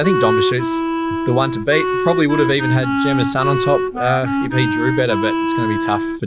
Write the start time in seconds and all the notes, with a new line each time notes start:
0.02 F#4
0.55 E4
1.68 F#4
2.26 E4
2.56 D#4
2.79 C#4
3.37 F#4
3.92 B3
4.21 C#4
4.48 D#4
5.06 E4